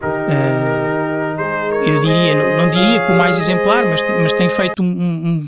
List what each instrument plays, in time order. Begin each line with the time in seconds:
0.01 tuba D#3, trombone D#4, horn G4, trumpet A#4
1.37 tuba G#3, horn G#4, trumpet C5
1.70 horn A#4, trumpet C#5
2.04 trombone G#4, horn C5, trumpet D#5
2.41 tuba F#3
2.72 tuba F3, horn C#5, trumpet F5
3.08 tuba G3
3.39 tuba G#3, horn C5, trumpet D#5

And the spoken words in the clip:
Uh, eu diria, não, não, diria que o mais exemplar, mas, mas tem feito um, um